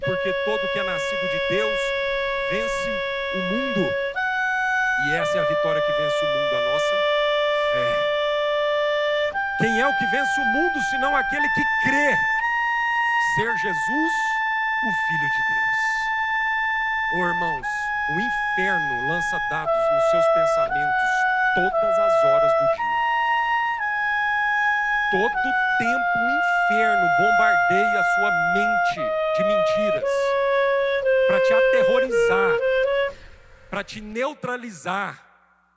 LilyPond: \new Staff \with { instrumentName = "clarinet" } { \time 4/4 \tempo 4 = 58 cis''1 | fis''4 d''2.~ | d''4 g''2 a''4 | ais''4 a''2.~ |
a''4 gis''2 e''4 | fis''4 e''4 ais''4 gis''4~ | gis''8 fis''8 f''2. | dis''4 cis''4 c''4 ais'8 c''16 cis''16 | }